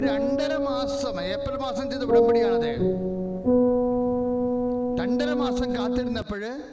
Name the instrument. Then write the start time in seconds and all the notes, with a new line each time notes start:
tuba
0.00 C#4
2.08 A#3
2.78 F#3
3.44 B3